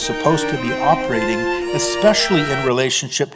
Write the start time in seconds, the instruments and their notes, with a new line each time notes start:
0.00 viola D#4, cello D#4, violin A#4 G5
0.28 cello D4
0.54 cello C4, violin C5
1.08 cello F4, viola F4, violin A5
1.61 cello A#3, violin D5 A#5
2.16 viola A#4, violin E5 G5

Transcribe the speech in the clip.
supposed to be operating, especially in relationship